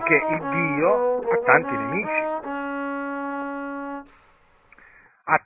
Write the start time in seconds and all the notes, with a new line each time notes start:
0.00 E4
0.20 D#4
0.41 C#4
0.82 B3
1.23 A#3
1.41 B3
1.61 C#4
2.02 D#4
2.43 C#4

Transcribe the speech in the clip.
che il Dio ha tanti nemici ha